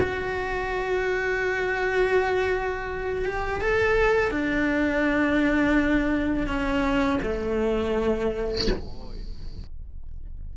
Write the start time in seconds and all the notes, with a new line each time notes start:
0.00 F#4
3.25 G4
3.61 A4
4.31 D4
6.47 C#4
7.23 A3